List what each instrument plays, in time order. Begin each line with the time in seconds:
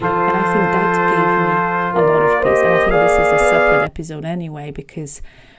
0.00 tuba F3, trombone F4, horn A4, trumpet C5
1.93 tuba A#3, horn A#4, trumpet D5
2.40 trombone G4, horn C5, trumpet D#5
2.90 trombone G#4, horn D5, trumpet F5
3.38 tuba B3